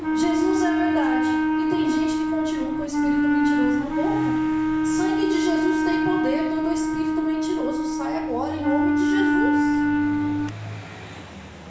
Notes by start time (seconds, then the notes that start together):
0.00 D#4
2.89 D4
3.86 D#4
8.59 D4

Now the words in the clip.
Jesus é a verdade. E tem gente que continua com o espírito mentiroso na boca. Sangue de Jesus tem poder, todo espírito mentiroso sai agora em nome de Jesus.